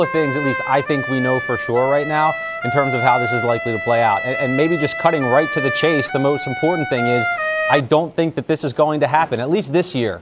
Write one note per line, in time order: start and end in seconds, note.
0.02 0.85 C5
0.85 1.72 D5
1.74 2.61 E5
2.61 3.48 F5
3.48 5.20 E5
5.20 6.07 D5
6.08 6.95 F#5
6.96 7.37 F5
7.37 7.80 D#5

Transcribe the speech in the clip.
of things, at least I think we know for sure right now, in terms of how this is likely to play out. And, and maybe just cutting right to the chase, the most important thing is I don't think that this is going to happen, at least this year.